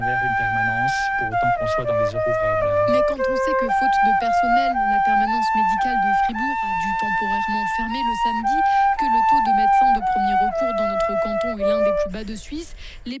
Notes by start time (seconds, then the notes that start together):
0.00 G5
1.31 F5
1.56 D#5
1.84 D5
2.13 D#5
2.61 D5
3.17 C5
3.68 G5
4.20 F5
4.73 G5
5.26 A5
5.78 G5
6.33 A5
7.88 A#5
8.43 G5
8.97 A5
9.45 G5
10.00 F#5
10.50 E5
11.58 D5